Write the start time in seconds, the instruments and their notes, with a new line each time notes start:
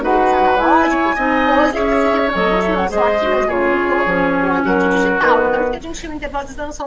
0.00 bassoon D#4, clarinet F#4, oboe B4, flute F#5
0.58 bassoon E4, clarinet E4, flute G#5
0.90 oboe C#5
1.15 bassoon C4, clarinet D#4, oboe D#5
1.71 bassoon C#4, clarinet G#4, oboe C#5, flute E5
2.34 bassoon F#3, clarinet A4, flute D#5
2.61 flute E5
2.75 flute F#5
2.88 bassoon G#3, clarinet G#4, oboe C5, flute D#5
3.21 clarinet F#4
3.46 bassoon C#3, clarinet F4, oboe G#4, flute C#5
4.05 bassoon F3, clarinet C#4
4.65 bassoon F#3, oboe F#4, flute A#4
5.19 bassoon D#3, clarinet B3, flute B4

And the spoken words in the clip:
meios analógicos, hoje ela se reproduz, não só aqui, mas no mundo todo, no ambiente digital. Tanto que a gente, o Intervozes lançou